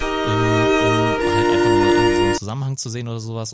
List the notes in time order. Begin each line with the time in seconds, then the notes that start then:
0.00 D#4 G4 A#4 D#5
1.20 D4 F4 A#5